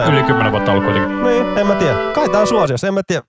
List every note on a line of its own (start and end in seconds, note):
0.00 0.54 A3
0.00 0.55 C4
0.00 0.26 E4
0.00 0.52 A4
0.26 0.52 F#4
0.52 1.35 G3
0.52 1.60 D4
0.52 0.78 G4
0.52 0.81 B4
0.80 1.06 A4
0.80 1.06 C5
1.06 2.66 B4
1.06 1.60 D5
1.35 1.62 F#3
1.60 1.87 G3
1.60 2.14 G4
1.60 2.15 E5
1.87 2.12 A3
2.12 2.66 B3
2.12 2.66 F#4
2.12 2.66 D5